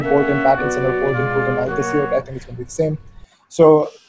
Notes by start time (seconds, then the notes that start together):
0.00 A#3 C#4 F#4 E5
0.56 F#3 B3 D5
1.10 B2 G#3 F4
1.66 F#3 A#3 F#4 C#5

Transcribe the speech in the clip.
Boult and Pattinson or Boult and Coulter-Nile. This year, I think it's going to be the same. So